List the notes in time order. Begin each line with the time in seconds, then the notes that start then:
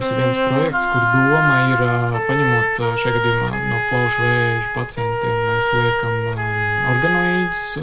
0.00 C4
0.71 F4
2.12 A4
2.80 A#4
3.51 G#4
4.96 A#4
6.36 G#4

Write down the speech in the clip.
Mums ir viens projekts, kur doma ir paņemot šajā gadījumā no plaušu vēža pacientiem, mēs liekam organoīdus,